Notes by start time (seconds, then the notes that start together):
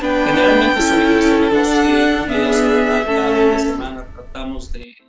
0.00 B3 D4 B4 G5
0.74 C#4 E4 A4
1.51 D4 F#5
2.27 B3 G#4 E5
3.04 A3 C#4 A4